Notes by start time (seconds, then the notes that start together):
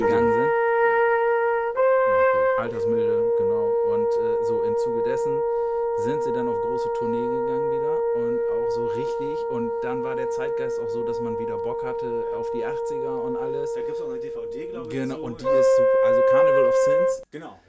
0.00 A#4
1.75 C5
2.64 A#4
15.42 C5